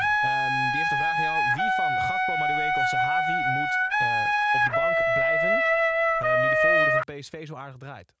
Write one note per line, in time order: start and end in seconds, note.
0.00 1.56 G#5
1.57 3.90 F#5
3.90 4.68 G#5
4.72 6.22 E5
6.22 7.00 D#5